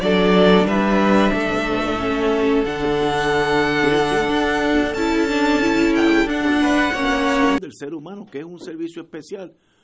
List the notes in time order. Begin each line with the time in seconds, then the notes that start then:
0.00 F#3 D4 A4 D5
0.65 G3 B4 E5
1.32 A3 A4
1.98 C#4
2.64 D3 D4 F#5
4.28 D4
4.94 C#4 E4 A5
5.28 D4
5.61 E4
5.95 G5
6.25 D4 F#5
6.61 B4
6.93 A#3 C#4 C#5